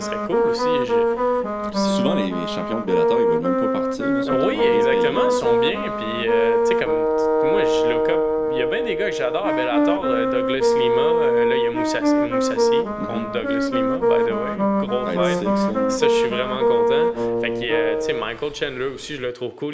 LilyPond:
\new Staff \with { instrumentName = "bassoon" } { \time 4/4 \tempo 4 = 105 gis8 ais8 b8 ais8 b8 gis8 g4 | gis4 ais4 c'4 cis'8 c'8 | ais4 b8 ais8 gis4 ais4 | dis1~ |
dis8 dis'8 d'8 c'4 ais4.~ | ais8 dis'8 d'8 c'8 ais8 gis4 cis'8 | c'8 ais8 gis8 g8 gis8 f8 g8 c'8 | ais8 gis8 ais4 ais,4 dis4 | }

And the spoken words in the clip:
serait cool aussi. Souvent, les champions de Bellator, ils veulent même pas partir. là, ils sont Oui, exactement, ils sont bien. Puis, euh, tu sais, comme moi, je look up. Il y a bien des gars que j'adore à Bellator. euh, Douglas Lima, euh, là, il y a Moussassi, Moussassi contre Douglas Lima, by the way. Gros Fight fight. six, là, ouais. Ça, je suis vraiment content. Fait que, tu sais, Michael Chandler aussi, je le trouve cool.